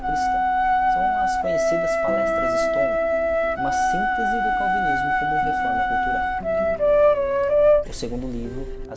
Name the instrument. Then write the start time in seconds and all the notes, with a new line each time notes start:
flute
0.00 F#5
1.42 E5
3.55 F#5
6.42 E5
6.78 D5
7.14 C#5
7.49 D5